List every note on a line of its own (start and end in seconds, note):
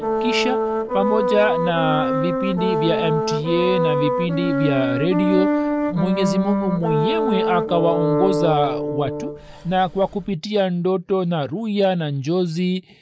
0.00 0.85 A3
0.88 1.72 B3
1.72 2.55 C4
2.55 3.40 A3
3.43 4.27 B3
4.27 5.09 C#4
5.09 5.93 D4
5.95 6.79 G3
6.81 7.66 A3
7.66 9.35 D3